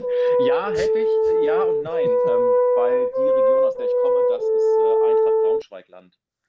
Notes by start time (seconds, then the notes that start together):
0.00 B4
0.63 A4
1.87 B4
3.12 C5
3.75 B4
4.38 A4